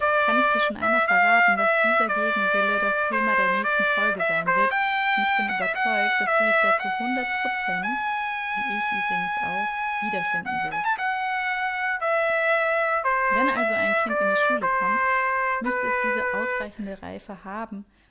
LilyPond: \new Staff \with { instrumentName = "trumpet" } { \time 4/4 \tempo 4 = 115 d''4. e''8 f''4 e''4 | d''2 c''4 d''4 | e''8 c''8 g''4. fis''16 e''16 fis''4 | e''4 fis''2 gis''4~ |
gis''1 | fis''8 gis''16 a''16 fis''2 e''4~ | e''4 c''4 e''4 d''4 | c''2 b'2 | }